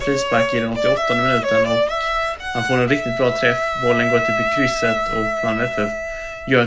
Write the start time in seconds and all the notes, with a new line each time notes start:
0.00 C#5
0.75 D5
0.96 E5
1.43 C#5
1.65 D5
1.88 E5
2.39 F#5
2.87 E5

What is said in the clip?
frispark i den 88 minuten och han får en riktigt bra träff. Bollen går typ i krysset och Malmö FF gör